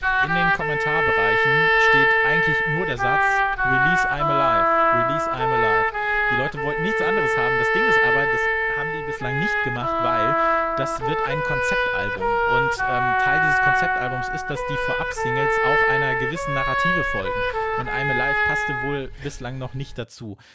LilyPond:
\new Staff \with { instrumentName = "oboe" } { \time 4/4 \tempo 4 = 101 fis'8 g'8 a'2.~ | a'4 g'4 fis'4 e'4~ | e'4 a'4 gis'4 a'4~ | a'2.~ a'8 gis'8~ |
gis'8 e'2 a'8 b'4~ | b'8 ais'4 fis'2~ fis'8~ | fis'8 b'4 a'2 cis''8~ | cis''4 b'8 a'8 gis'2 | }